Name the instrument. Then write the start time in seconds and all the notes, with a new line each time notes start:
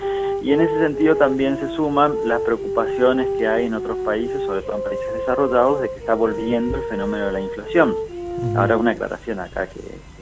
horn
0.00 G4
0.46 A4
0.91 G#4
1.38 E4
1.88 A4
2.55 G4
3.70 F#4
4.15 G4
4.62 C5
6.00 A#4
7.62 A4
8.08 F4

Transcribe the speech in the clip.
Y en ese sentido también se suman las preocupaciones que hay en otros países, sobre todo en países desarrollados, de que está volviendo el fenómeno de la inflación. Ahora una aclaración acá que